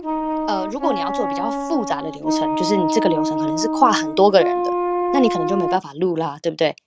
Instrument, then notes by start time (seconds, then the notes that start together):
saxophone
0.00 D#4
0.74 C#4
2.19 D#4
4.34 F4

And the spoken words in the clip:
呃，如果你要做比较复杂的流程，就是你这个流程可能是跨很多个人的，那你可能就没办法录啦，对不对？